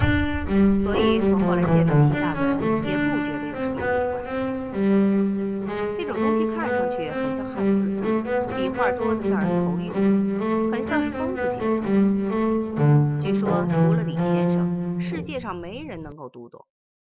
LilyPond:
\new Staff \with { instrumentName = "double bass" } { \time 4/4 \tempo 4 = 127 d'4 g4 a8 g8 f8 e8 | d8 d'8 cis'8 a8 d'4. c'8 | b4 c'4 g2 | gis4 a4 b4 c'4 |
g4 a8 b8 c'8 b8 a8 g8 | f4 g4 a4 d'8 c'8 | b8 a8 g4 a4 d4 | g8 f8 e4 f2 | }